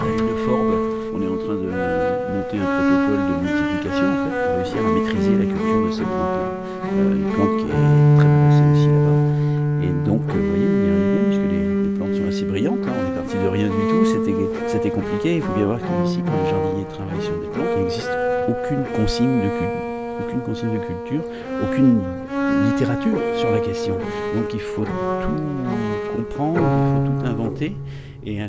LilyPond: \new Staff \with { instrumentName = "double bass" } { \time 4/4 \tempo 4 = 70 a2 b4 cis'4 | d'8 cis'8 b8 a8 g8 a8 fis4 | g8 a8 d2. | g2. c'8 ais8 |
a4 ais8 gis8 fis8 f8 dis4 | gis8 ais8 b4 ais2~ | ais4 c'4 cis'4 ais4 | gis4 fis4 gis4 cis4 | }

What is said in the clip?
là, une forbe. On est en train de monter un protocole de multiplication en fait pour réussir à maîtriser la culture de cette plante là. Euh, une plante qui est très menacée aussi là-bas. Et donc, euh, vous voyez, on y arrive bien, puisque les, les plantes sont assez brillantes. Hein. On est parti de rien du tout. C'était compliqué. Il faut bien voir qu'ici, quand les jardiniers travaillent sur des plantes, il existe aucune consigne de, aucune consigne de culture, aucune littérature sur la question. Donc il faut tout comprendre, il faut tout inventer. Et à